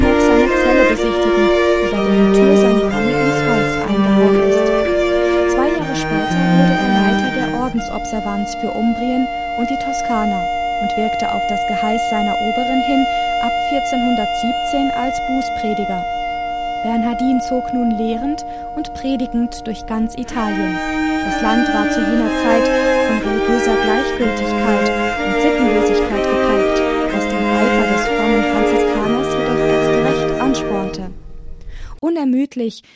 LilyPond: <<
  \new Staff \with { instrumentName = "violin" } { \time 4/4 \tempo 4 = 62 ais'8 c''8 d''4 dis''4 f''4 | d''2 g''2 | f''1~ | f''1~ |
f''1~ | f''4 g''2 gis''4 | g''4 f''2 dis''4 | f''2 dis''2 | }
  \new Staff \with { instrumentName = "violin" } { \time 4/4 f'4 ais'2 c''4 | ais'1~ | ais'1~ | ais'1~ |
ais'1~ | ais'2. c''4 | g'4 c''4 ais'8 gis'8 g'4 | c''4 ais'8 gis'8 g'2 | }
  \new Staff \with { instrumentName = "viola" } { \time 4/4 d'8 dis'8 f'4 g'4 a'4 | g'4 f'4 dis'2 | d'1~ | d'1~ |
d'1~ | d'4 dis'2.~ | dis'2 d'4 dis'4~ | dis'4 d'4 ais2 | }
  \new Staff \with { instrumentName = "cello" } { \time 4/4 ais2 g4 d4 | g8 a8 ais4 dis8 f8 g8 dis8 | ais1~ | ais1~ |
ais1~ | ais4 dis'4 d'4 c'4 | ais4 gis4 ais4 c'8 ais8 | gis4 ais4 dis2 | }
>>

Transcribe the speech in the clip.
noch seine Zelle besichtigen, über deren Tür sein Name ins Holz eingehauen ist. Zwei Jahre später wurde er Leiter der Ordensobservanz für Umbrien und die Toskana und wirkte auf das Geheiß seiner Oberin hin ab 1417 als Bußprediger. Bernhardin zog nun lehrend und predigend durch ganz Italien. Das Land war zu jener Zeit von religiöser Gleichgültigkeit und Sittenlosigkeit geprägt, was den Eifer des frommen Franziskaners jedoch erst recht anspornte. Unermüdlich